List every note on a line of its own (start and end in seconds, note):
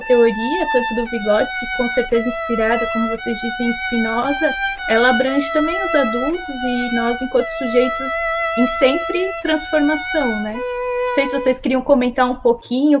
0.00 1.05 A5
1.05 2.11 F#5
2.13 3.17 E5
3.17 4.22 F#5
4.24 4.77 G5
4.78 5.27 F#5
5.27 6.32 E5
6.33 7.38 F#5
7.38 9.44 E5
9.44 10.49 F#5
10.53 11.58 B4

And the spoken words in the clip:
teoria, tanto do Vygotsky, com certeza inspirada, como vocês dizem, em Spinoza, ela abrange também os adultos e nós, enquanto sujeitos em sempre transformação, né? Não sei se vocês queriam comentar um pouquinho